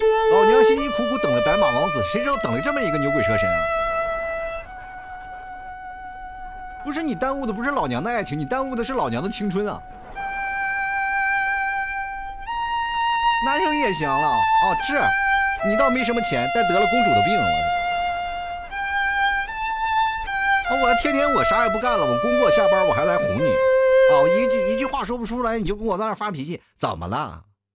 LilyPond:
\new Staff \with { instrumentName = "violin" } { \time 4/4 \tempo 4 = 77 a'4 d''2 e''4~ | e''2 fis''2~ | fis''1~ | fis''4 g''2. |
ais''2 a''4 g''4 | e''8 f''2.~ f''8 | g''4 a''4 g''8 f''8 e''4 | d''2 c''2 | }